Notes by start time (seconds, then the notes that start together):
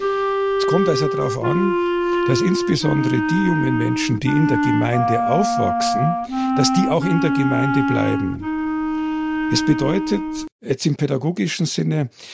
0.00 G4
1.40 F4
2.78 D#4
4.23 D4
4.88 A#3
6.28 C4
6.96 C#4
8.39 D#4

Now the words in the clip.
Es kommt also darauf an, dass insbesondere die jungen Menschen, die in der Gemeinde aufwachsen, dass die auch in der Gemeinde bleiben. Es bedeutet jetzt im pädagogischen Sinne,